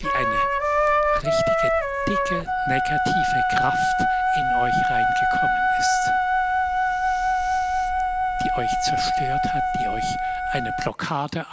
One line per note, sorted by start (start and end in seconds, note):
0.03 0.60 C#5
0.60 1.20 D5
1.24 1.81 E5
1.81 2.42 C#5
2.44 10.91 F#5